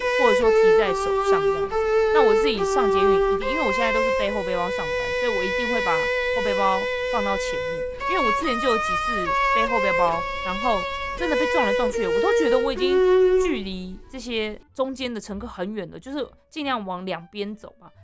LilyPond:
\new Staff \with { instrumentName = "viola" } { \time 4/4 \tempo 4 = 141 b'4 a'4 g'2 | a'2 g'2 | c''2 b'2~ | b'1~ |
b'2~ b'8. cis''4 dis''16~ | dis''4.~ dis''16 cis''4 c''4 cis''16~ | cis''2~ cis''16 b'4.~ b'16 | ais'2 fis'2 | }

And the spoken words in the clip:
或者说提在手上这样子，那我自己上捷运一定，因为我现在都是背后背包上班，所以我一定会把后背包放到前面。因为我之前就有几次背后背包，然后真的被撞来撞去，我都觉得我已经距离这些中间的乘客很远了，就是尽量往两边走嘛。